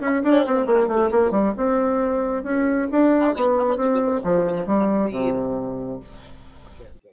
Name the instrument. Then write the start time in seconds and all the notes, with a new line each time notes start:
bassoon
0.00 C#4
0.23 D4
0.45 C4
0.66 A#3
0.87 A3
1.11 A#3
1.31 G3
1.56 C4
2.43 C#4
2.91 D4
3.35 B3
3.76 C4
4.23 F3
4.66 G3
5.10 C3